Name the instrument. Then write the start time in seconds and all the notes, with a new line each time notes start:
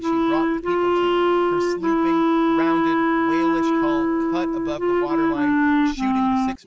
clarinet
0.00 E4
0.62 F4
1.79 E4
4.77 F4
5.06 E4
5.34 D4
5.95 C4